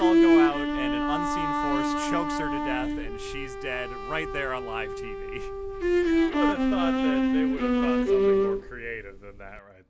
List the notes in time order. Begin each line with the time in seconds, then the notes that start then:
0.00 E4
0.52 D4
3.04 G4
5.81 F4
6.05 E4
6.33 D4
6.55 C4
7.59 B3
8.06 G3